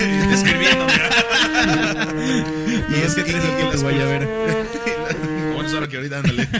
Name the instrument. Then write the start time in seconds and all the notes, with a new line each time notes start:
cello
0.00 G3
0.47 C4
0.95 A#3
1.37 D#4
1.84 D#3
2.80 D#4
3.04 D4
3.32 C4
3.74 A#3
4.21 A3
4.65 A#3
5.16 D#3
5.60 D#4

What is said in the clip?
describiéndome. No, es que harta tu guayabera. y la- bueno, solo que ahorita ándale.